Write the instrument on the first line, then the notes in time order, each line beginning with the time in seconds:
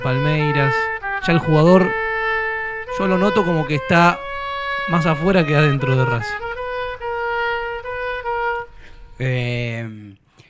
oboe
0.00 B4
0.38 A4
1.01 G4
1.21 F#4
1.41 B4
1.66 A4
2.87 B4
3.71 C5
4.10 C#5
5.36 D#5
5.79 B4
5.96 A#4
6.19 G#4
6.40 A#4
6.55 B4
7.00 A#4
7.83 B4
8.24 A#4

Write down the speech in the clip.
Palmeiras? Ya el jugador, yo lo noto como que está más afuera que adentro de Racing. Eh,